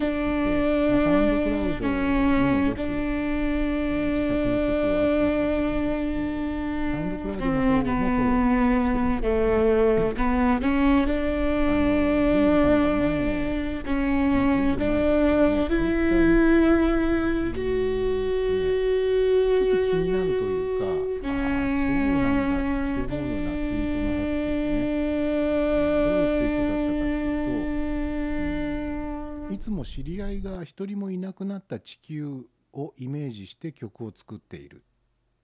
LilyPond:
\new Staff \with { instrumentName = "viola" } { \time 4/4 \tempo 4 = 65 d'2 cis'4 d'4~ | d'1 | c'8 b4. a4 b8 cis'8 | d'2. cis'4 |
d'4 e'2 fis'4~ | fis'2. cis'4~ | cis'4 d'2.~ | d'1 | }